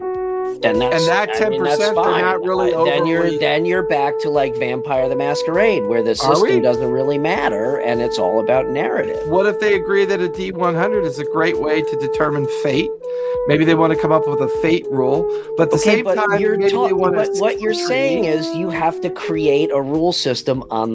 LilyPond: \new Staff \with { instrumentName = "horn" } { \time 4/4 \tempo 4 = 97 fis'4 b'4 a'2 | b'4 a'2. | b'2 a'2~ | a'1~ |
a'4 b'4 a'2~ | a'4 b'4 a'2 | gis'4 a'4 g'2~ | g'8 f'8 e'4. fis'8 gis'4 | }